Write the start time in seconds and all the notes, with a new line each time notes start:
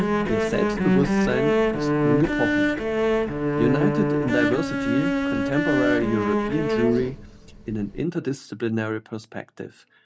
0.00 G#3
0.28 A3
0.52 G#3
0.78 F#3
1.05 G3
1.30 A3
1.74 D3
2.26 D4
2.78 A3
3.28 D3
4.28 D4
4.54 C#4
5.53 D4
6.02 G#3
6.50 A3